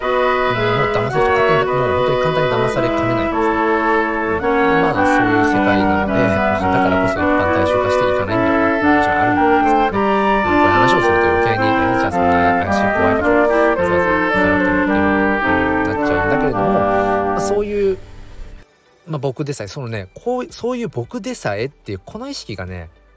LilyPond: <<
  \new Staff \with { instrumentName = "flute" } { \time 4/4 \tempo 4 = 109 dis''4 e''4 fis''8 e''8 dis''4~ | dis''4 e''4 cis''2 | fis''4 g''8 fis''4. e''4 | fis''8 e''8 d''2 e''4 |
fis''4 g''4 ais''4 a''4 | g''2 f''4 dis''4 | d''4 c''4 d''8 c''8 ais'4 | a'2 g'2 | }
  \new Staff \with { instrumentName = "oboe" } { \time 4/4 b'2 cis''4 b'4~ | b'2 a'2 | cis''4 fis'4 b'8 ais'8 b'4 | ais'4 fis'4 b'4 a'4~ |
a'4 ais'8 c''8 d''2~ | d''4 c''8 ais'8 a'4 g'4 | f'8 g'8 a'2 g'4~ | g'4 fis'4 d'2 | }
  \new Staff \with { instrumentName = "clarinet" } { \time 4/4 fis'4 gis'4 fis'2~ | fis'4 e'2. | cis'4 d'2 cis'8 b8 | cis'4 d'8 e'8 fis'4 e'4 |
d'2 g'4 f'4~ | f'4 e'4 c'4 ais8 c'8 | d'8 e'8 f'8 dis'8 d'2 | dis'4 d'8 c'8 ais2 | }
  \new Staff \with { instrumentName = "bassoon" } { \time 4/4 b4 gis4 ais4 b4~ | b8 a8 gis4 a2 | ais4 b8 a8 g2 | fis4 b2 cis'4 |
d'4 ais8 a8 g4 d'8 c'8 | ais4 c'4 f4 g8 a8 | ais4 f4 fis4 g4 | c4 d4 g,2 | }
>>